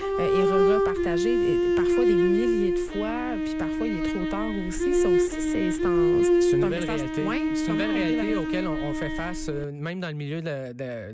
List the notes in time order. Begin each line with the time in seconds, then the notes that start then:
0.00 G4
0.95 F4
2.89 D#4
4.79 F4
5.31 D#4
5.78 F4
6.73 D#4